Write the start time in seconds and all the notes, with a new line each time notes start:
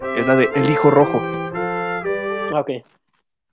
0.00 C4 G4 C5 E5
0.49 A3 A4 F5
1.00 E3 G4 G5
1.52 F3 A4 F5
2.02 G3 G4 B4 D5
2.28 A4